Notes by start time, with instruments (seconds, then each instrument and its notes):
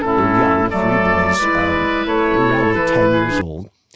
0.00 bassoon A2, clarinet C#4, oboe E4 A4
0.69 bassoon F#3, clarinet A3, oboe A4 D5
1.38 bassoon G#3, clarinet E4, oboe B4
2.05 bassoon A3, oboe C#5
2.39 oboe A4
2.74 bassoon E3, oboe B4
3.12 oboe G#4
3.26 clarinet D4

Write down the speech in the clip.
They're young, three boys, um, around like 10 years old.